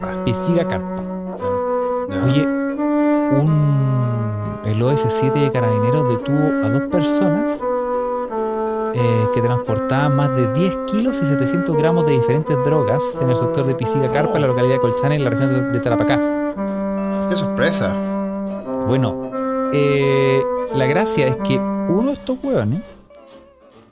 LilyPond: \new Staff \with { instrumentName = "bassoon" } { \time 4/4 \tempo 4 = 87 fis2 b4 cis'4 | d'4 gis2 a4 | b4 cis'4 d'4 b4 | a4 b4 c'2 |
cis'4 ais4 b4 e4 | a4 b4 cis'4 d'4 | g2. c4 | c'4 b4 a4 g4 | }